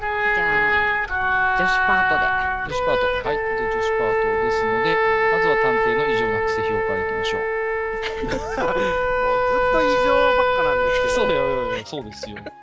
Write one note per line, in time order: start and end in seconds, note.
0.00 1.07 G#4
1.09 2.69 F#4
2.70 3.23 B4
3.24 8.60 A4
8.60 11.79 B4